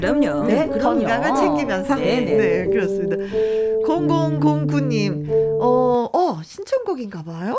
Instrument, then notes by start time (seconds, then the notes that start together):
tuba
0.02 D4
0.67 C#4
1.34 D4
1.65 C#4
1.97 B3
2.28 A3
2.64 G3
3.31 A3
3.96 D3
5.28 A3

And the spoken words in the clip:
그럼요. 네, 그럼요. 건강을 챙기면서. 네, 네, 네. 그렇습니다. 0009님. 어, 어, 신청곡인가 봐요.